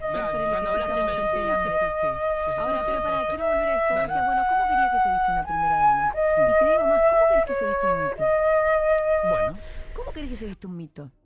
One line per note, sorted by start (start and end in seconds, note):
0.00 3.38 D#5
3.38 4.06 E5
4.07 5.44 F#5
5.44 6.12 G#5
6.13 6.77 D#5
6.77 7.45 E5
7.47 8.15 C#5
8.17 9.54 D#5